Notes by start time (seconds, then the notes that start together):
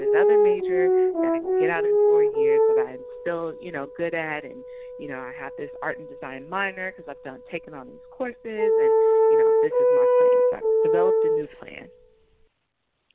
0.00 G#4
0.58 F#4
1.14 E4
1.44 F#4
1.75 G#4
2.33 A4
2.89 B4
8.57 A4
9.71 B4
10.61 A4